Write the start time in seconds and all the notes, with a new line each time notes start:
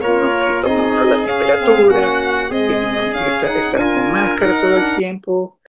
0.00 A#3 F4 A#4 C#5
0.64 C4 D#4 G#4 D#5
1.23 C#4 F5
1.58 C4
1.86 A#3 C#4 F#4 F#5
2.49 G#3 C4 G#4 D#5
3.12 C#4 F5
3.44 D#4 F#5
3.74 D4 F4 A#4 G#5
4.39 D#4 F#5
4.71 D4